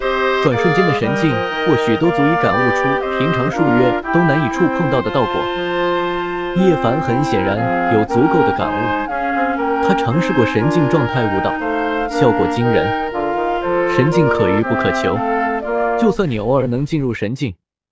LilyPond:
<<
  \new Staff \with { instrumentName = "flute" } { \time 4/4 \tempo 4 = 119 dis''4 f''4 g''2 | f''4 g''4 dis''4 f''4 | g''2 a''2~ | a''4 g''2 f''4 |
g''4 gis''4 f''4 g''4 | gis''2 g''4 f''4~ | f''4 g''4 f''4 c''4 | d''4 e''4 f''4 d''4 | }
  \new Staff \with { instrumentName = "oboe" } { \time 4/4 c''4 d''4 dis''2 | d''2 c''4 ais'4 | g'4 c''2.~ | c''2~ c''8 ais'8 gis'4 |
ais'4 c''4 gis'4 ais'4 | c''4 ais'2 c''4 | ais'2. a'4 | ais'8 a'8 g'4 a'4 f'4 | }
  \new Staff \with { instrumentName = "clarinet" } { \time 4/4 g'4 gis'4 ais'2~ | ais'4 g'2 f'4 | e'2 f'2~ | f'2 e'4 c'4 |
cis'4 dis'4 cis'2 | dis'4 f'4 dis'2 | d'4 dis'4 f'2~ | f'4 c'2 ais4 | }
  \new Staff \with { instrumentName = "bassoon" } { \time 4/4 c'4 ais8 gis8 g8 f8 dis4 | ais4 b4 c'4 d'4 | e'4 c'4 f'4 f4~ | f4 c'2 f4 |
ais4 gis4 cis'8 c'8 ais4 | c'4 d'4 dis'4 a4 | ais4 dis4 d8 dis8 f4 | ais4 c'4 a4 ais4 | }
>>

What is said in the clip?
转瞬间的神境或许都足以感悟出平常数月都难以触碰到的道果。”叶凡很显然有足够的感悟，他尝试过神境状态悟道，效果惊人。神境可遇不可求，就算你偶尔能进入神境，